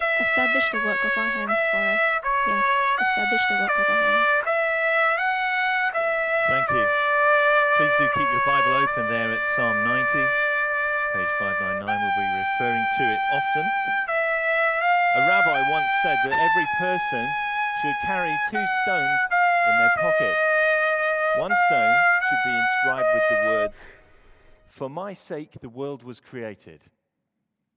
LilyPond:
\new Staff \with { instrumentName = "trumpet" } { \time 4/4 \tempo 4 = 81 e''4 cis''4 e''4 cis''4 | fis''4 d''4 e''4 fis''4 | e''4 d''2 cis''4 | d''1 |
g''2. e''4 | f''4 g''4 a''8 gis''4.~ | gis''4 fis''4 f''4 dis''4~ | dis''4 f''4 fis''4 dis''4 | }